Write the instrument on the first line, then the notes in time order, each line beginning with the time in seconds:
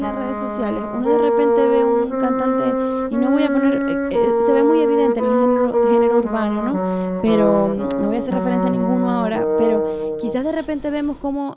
bassoon
0.00 G#3
1.03 A#3
2.08 C4
3.10 C#4
4.12 A#3
5.16 B3
5.71 A#3
6.23 G#3
6.71 F#3
7.25 E3
7.75 C#3
8.29 F#3
9.32 D#3